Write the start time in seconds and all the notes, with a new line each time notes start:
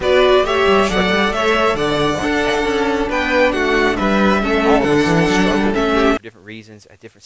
0.00 B3 F#4 B4 D5
0.43 A3 G4 C#5 E5
0.66 G3
0.88 F#3 A4 D5 F#5
1.11 G3
1.30 A3 C#5 E5
1.74 D3 D5 F#5
2.21 D4 A4
2.63 C#4
3.09 B3 B4 G5
3.52 A3 F#4 F#5
3.96 G3 B4 E5
4.42 A3 C#4 A4
4.81 D3 D4 F#5
5.06 E3
5.28 F#3
5.52 G3
5.73 A3 C#4 E5
5.93 G4